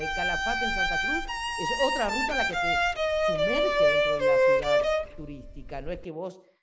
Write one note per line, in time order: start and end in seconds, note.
0.00 1.27 G5
1.28 2.08 A#5
2.08 2.29 A5
2.30 2.52 G5
2.53 2.95 F5
2.95 3.37 D#5
3.37 4.19 D5
4.19 4.62 C5
4.62 4.82 D5
4.82 5.04 D#5